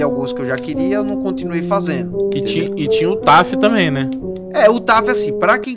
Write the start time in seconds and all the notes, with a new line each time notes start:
0.00 B3
0.73 C4
1.40 F3
2.12 G3
2.84 A3
3.21 B3
3.49 C4
4.21 F#3
4.96 G#3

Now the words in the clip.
em alguns que eu já queria, eu não continuei fazendo. E tinha, e tinha o TAF também, né? É, o TAF, assim, para quem